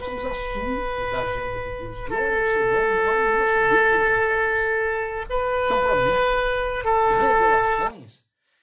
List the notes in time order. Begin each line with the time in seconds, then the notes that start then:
0.00 B4
2.09 A4
5.30 B4
6.84 A4